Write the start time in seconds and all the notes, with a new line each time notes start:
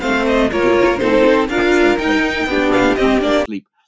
0.00 A3 C4 C5 F5
0.26 D#5
0.51 A#3 F4 A#4 C#5
0.97 C4 D#4 A4 C5
1.48 D4 F4 A#4 F5
1.97 D#4 G5
2.46 B3 D4 G4
2.72 F5
2.94 C4 D#5
3.20 A#3 D4 D5